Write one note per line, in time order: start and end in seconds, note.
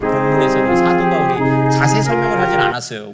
0.00 0.34 G#3
0.00 1.37 C4
0.00 0.66 D#4
0.00 2.05 G#4
0.34 0.68 G3
0.66 1.37 F3
0.66 1.00 F4
1.02 1.35 G4
1.35 2.01 C3
1.35 2.05 D#4
1.35 2.38 G#4
2.01 2.69 C#3
2.01 2.72 F4
2.01 2.72 A#4
2.38 2.72 G4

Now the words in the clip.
본문에서는 사도 바울이 자세히 설명을 하진 않았어요.